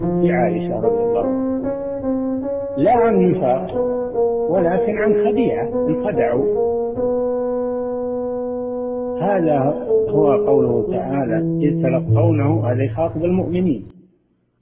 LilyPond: \new Staff \with { instrumentName = "tuba" } { \time 4/4 \tempo 4 = 149 f2 ais4 c'4 | cis'4 c'4 cis'4~ cis'16 ais8.~ | ais16 fis4 b4 ais4 b8 ais16~ | ais16 gis4 ais4 b4 ais8 gis16~ |
gis16 ais4 b2~ b8.~ | b1~ | b8 a8 gis4 a8 gis8 fis4 | e2 a,2 | }